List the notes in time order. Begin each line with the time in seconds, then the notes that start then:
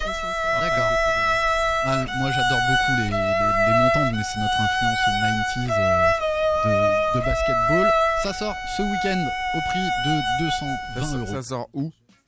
0.00 E5
2.07 F#5
3.11 E5
4.12 F#5
5.68 E5
6.20 D#5
7.23 E5
8.27 F#5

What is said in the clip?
essentiel. D'accord. du tout des montantes. Ah, moi j'adore beaucoup les, les, les montantes, mais c'est notre influence 90s euh, de, de basketball. Ça sort ce week-end au prix de 220 Ça, sort- euros. ça sort où?